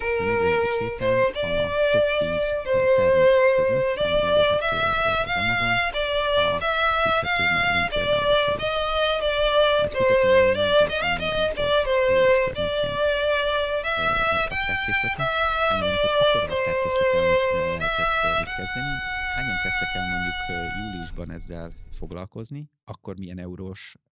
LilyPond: \new Staff \with { instrumentName = "violin" } { \time 4/4 \tempo 4 = 91 ais'4. c''8 d''2 | c''2 d''4 e''4 | f''4 d''4 e''4 f''4 | d''4 dis''4 d''4 c''4 |
d''8 dis''16 f''16 dis''8 d''8 c''4 d''4~ | d''4 e''4 g''4 e''4 | d''4 c''2 e''4 | fis''1 | }